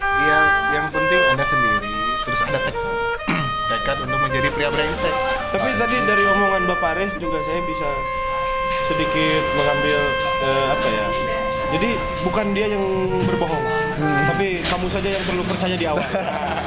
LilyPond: \new Staff \with { instrumentName = "oboe" } { \time 4/4 \tempo 4 = 133 g'2 c''4 d''4 | dis''4 d''8 c''8 ais'4 dis''4~ | dis''4 d''8 c''8 ais'4 c''4 | d''1 |
c''1~ | c''1~ | c''1~ | c''4 ais'4 a'4 g'4 | }